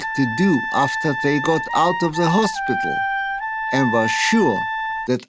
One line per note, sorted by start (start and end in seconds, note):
0.00 1.67 A5
1.67 2.10 A#5
2.13 2.54 A5
2.54 3.38 G5
3.39 5.07 A5